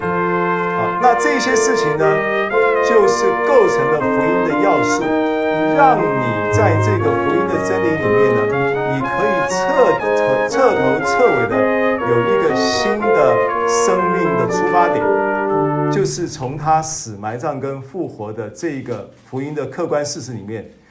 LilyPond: <<
  \new Staff \with { instrumentName = "trumpet" } { \time 4/4 \tempo 4 = 120 c''2 d''2 | dis''4 f''8 dis''8 d''2 | c''4 f''4 g''2 | c''2 cis''4 dis''4~ |
dis''4 f''8 fis''8 gis''4 ais''4 | gis''4 fis''4 f''4 dis''4 | cis''4 dis''4 f''8 dis''8 cis''4 | c''4 d''4 ais'4 a'4 | }
  \new Staff \with { instrumentName = "horn" } { \time 4/4 a'2 ais'2~ | ais'4 c''4 ais'2 | a'4 ais'2. | gis'4. fis'8 f'4 ais'4 |
gis'2 cis''2 | c''4 ais'4 gis'8 ais'8 c''4 | f'8 g'8 a'8 ais'8 c''4 ais'4 | a'2~ a'8 g'4 fis'8 | }
  \new Staff \with { instrumentName = "trombone" } { \time 4/4 f'1 | g'4 f'2. | dis'4 f'4 dis'2~ | dis'2 cis'2 |
c'4 cis'8 dis'8 f'4 fis'8 f'8 | dis'4 cis'8 dis'8 f'8 g'8 gis'4 | ais'4 fis'4 f'2~ | f'8 e'8 d'2. | }
  \new Staff \with { instrumentName = "tuba" } { \time 4/4 f2 ais4 a4 | g4 a4 ais2 | c'4 d'4 dis'4 dis4 | gis4 gis,4 ais8 gis8 fis4 |
gis4 cis4 cis'4 fis4 | gis4 ais8 c'8 cis'4 c'4 | ais4 c'8 ais8 a4 ais4 | f4 fis4 g4 d4 | }
>>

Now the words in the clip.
好，那这些事情呢，就是构成了福音的要素，让你在这个福音的真理里面呢，你可以彻彻彻头彻尾的。有一个新的生命的出发点，就是从他死、埋葬跟复活的这个福音的客观事实里面。